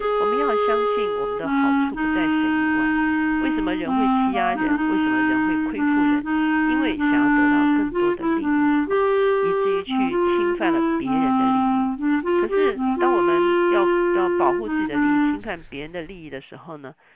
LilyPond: \new Staff \with { instrumentName = "clarinet" } { \time 4/4 \tempo 4 = 125 gis'2. cis'4 | dis'1 | c'4 ais8 dis'16 d'16 dis'2 | d'4 dis'4. d'4.~ |
d'8 f'8 e'8 d'4 g'4.~ | g'8 c'8 f'4 e'4 c'4~ | c'4 d'8 f'8 g'8 c'8 f'4~ | f'2~ f'8 dis'8 d'4 | }